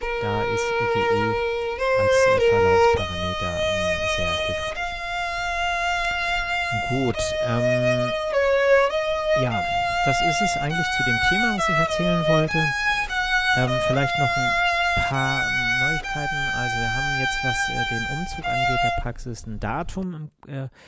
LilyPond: \new Staff \with { instrumentName = "violin" } { \time 4/4 \tempo 4 = 101 ais'2. c''4 | ais'4 dis''2. | f''1 | dis''2 cis''4 dis''4 |
f''2 fis''4. e''8 | dis''4 gis''4 fis''4 dis''8 f''8~ | f''4. fis''4. g''4~ | g''2. f''4 | }